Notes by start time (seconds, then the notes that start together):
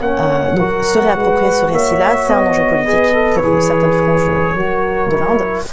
0.00 A#3 C#4 C#5 F#5
0.58 F#3 F#4 A#4
1.15 G#3 B4
1.71 A#3 C#5 E5
2.27 B3 D#5
2.84 G#4 B4
3.12 A4
3.37 E3 C#5
3.43 G#4
4.54 F#3 F#4 A#4
5.08 E4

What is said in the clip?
donc se réapproprier ce récit-là, c'est un enjeu politique pour certaines franges de l'Inde,